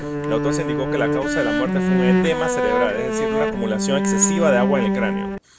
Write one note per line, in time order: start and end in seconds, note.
0.00 1.22 D3
1.22 1.65 D4
1.65 2.27 F#3
2.27 2.89 B3
2.91 3.53 A3
3.53 5.38 G3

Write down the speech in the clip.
El autor se indicó que la causa de la muerte fue un edema cerebral, es decir, una acumulación excesiva de agua en el cráneo.